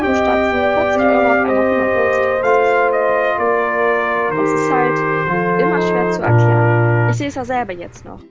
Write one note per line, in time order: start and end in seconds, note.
0.00 0.51 C4
0.00 2.38 G4
0.00 0.53 D#5
0.00 0.98 G5
0.51 0.96 B3
0.51 1.46 D5
0.96 1.91 C4
0.96 1.46 F5
1.46 3.37 C5
1.46 2.42 D#5
1.94 2.42 A#3
2.42 3.37 A3
2.42 4.35 F4
2.42 2.90 F5
2.91 3.38 D#5
3.37 4.29 A#3
3.37 5.28 A#4
3.37 4.31 D5
4.29 5.24 D#3
4.29 6.21 C5
4.36 5.27 G4
5.27 6.22 F3
5.27 5.74 F4
5.27 6.20 A4
5.74 6.22 D#4
6.20 7.21 A#2
6.20 7.17 D4
6.20 7.15 F4
6.20 7.17 A#4